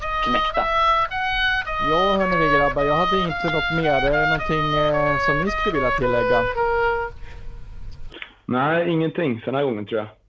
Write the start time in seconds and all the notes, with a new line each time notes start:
0.00 D#5
0.53 E5
1.10 F#5
1.65 D#5
2.18 C#5
2.77 D#5
3.28 F5
3.83 F#5
4.12 F5
4.38 D#5
4.92 C#5
5.46 D#5
5.73 C#5
6.01 B4
6.55 A#4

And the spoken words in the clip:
knäckta. Ja hörni grabbar, jag hade inte något mer. Är det någonting eh, som ni skulle vilja tillägga? Nej, ingenting för den här gången tror jag.